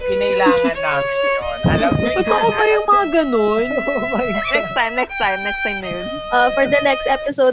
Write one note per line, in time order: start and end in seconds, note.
0.00 0.73 B4
0.74 1.41 C#5
1.41 2.88 D#5
2.92 5.09 E5
5.09 5.82 G5
5.82 7.29 D#5